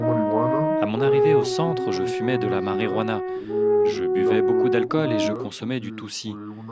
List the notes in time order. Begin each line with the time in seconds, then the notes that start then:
0.00 D#4
0.95 G#4
1.43 F#4
3.48 G#4
3.93 F#4
4.89 D#4